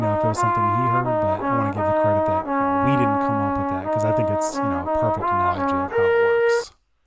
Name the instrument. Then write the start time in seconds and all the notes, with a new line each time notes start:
trombone
0.00 D#4
0.36 F4
1.04 D#4
1.40 C#4
1.77 D#4
2.45 C#4
3.83 D#4
4.53 C#4
4.84 D#4
5.21 F4
5.55 C#4
5.91 A#4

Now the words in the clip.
know if it was something he heard, but I want to give the credit that you know we didn't come up with that because I think it's you know a perfect analogy oh, yeah. of how it works.